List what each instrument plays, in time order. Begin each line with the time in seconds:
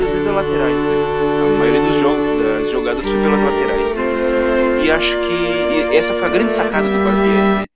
0.00 cello D3, viola D4, violin F#4 A4
3.02 cello G3, violin G4 A#4
3.50 cello A3
3.95 viola C4, violin F4 C5
4.86 viola A#3, cello A#3, violin D5
6.28 cello A3
6.72 cello G3, violin G4 E5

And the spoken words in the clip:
das vezes as laterais, né? A maioria dos jogo, das jogadas foi pelas laterais. E acho que essa foi a grande sacada do Barbieri, né?